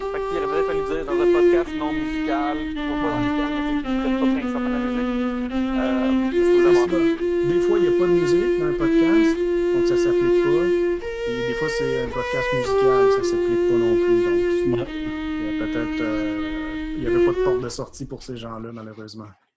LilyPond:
\new Staff \with { instrumentName = "viola" } { \time 4/4 \tempo 4 = 109 g'2 f'4 dis'4~ | dis'4 d'2 c'4 | b2 c'4. f'8~ | f'8 e'8 f'2. |
e'4 f'2. | ais'2 b'4 g'4 | f'2. dis'4~ | dis'2. f'8 fis'8 | }